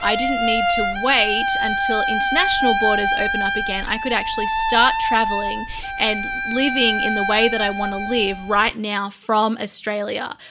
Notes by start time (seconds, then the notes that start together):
0.00 F5
0.94 G5
3.86 A5
5.82 G5